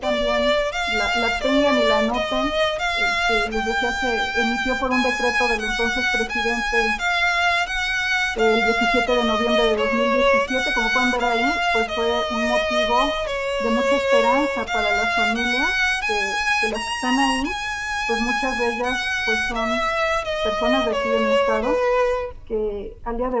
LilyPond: \new Staff \with { instrumentName = "violin" } { \time 4/4 \tempo 4 = 86 d''4 f''4 d''4 dis''4 | f''4 g''2 gis''4 | fis''4 gis''4 f''4 fis''4 | f''4 dis''4 cis''4 fis''4 |
f''4 dis''2 cis''4~ | cis''4 f''4 fis''4 gis''4 | ais''4 gis''2 fis''4 | e''4 dis''4 cis''4 b'4 | }